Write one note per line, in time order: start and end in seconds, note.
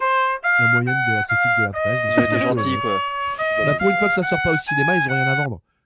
0.00 0.42 C5
0.42 0.85 F5
0.86 1.28 F#5
1.28 1.70 F5
1.73 2.56 D#5
2.56 3.38 C#5
3.38 3.79 D#5
3.79 4.21 F5
4.21 4.63 F#5
4.66 5.08 G#5
5.08 5.46 F#5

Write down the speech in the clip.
La moyenne de la critique de la presse. Donc, Ils ont été gentils, quoi. Bah, pour une fois que ça sort pas au cinéma, ils ont rien à vendre.